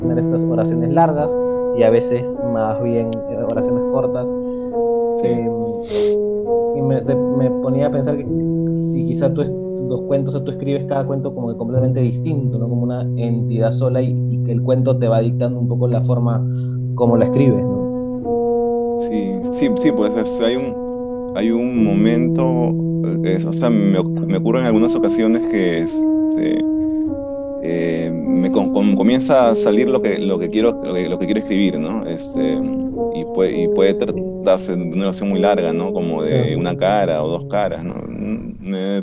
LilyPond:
\new Staff \with { instrumentName = "tuba" } { \time 4/4 \tempo 4 = 51 e4 b4 cis'4 b4 | ais4 gis8 ais8 b4 e4 | fis2 b,2~ | b,2~ b,8 b4 ais8~ |
ais8 b2 e4.~ | e4 e'4 dis'4 cis'4 | c'4 gis4 cis'4. c'8 | ais8 gis8 fis4 gis4 cis4 | }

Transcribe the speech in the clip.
tener estas oraciones largas y a veces más bien eh, oraciones cortas. Em, y me, me, ponía a pensar que si quizá tú, los cuentos, o tú escribes cada cuento como que completamente distinto, ¿no? Como una entidad sola y, y que el cuento te va dictando un poco la forma como la escribes, ¿no? Sí, sí, sí, pues hay un, hay un momento, o sea, me, me, ocurre en algunas ocasiones que este, eh, me comienza a salir lo que, lo que, quiero, lo que, quiero escribir, ¿no? Este, y, puede, y puede tratarse de una oración muy larga, ¿no? Como de una cara o dos caras, ¿no? Me